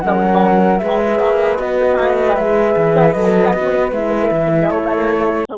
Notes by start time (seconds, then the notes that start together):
0.00 F#3 C#4 A#4 F#5
0.78 G#3 G#4 B4 E5
1.19 A#3
1.56 B3 F#4 D#5
1.99 A3
2.35 G#3 G#4 E5
2.76 E3
3.12 F#3 A4 D#5
3.53 B3 F#4
3.91 G#3 E4 E5
4.30 E3
4.70 A3 A4 C#5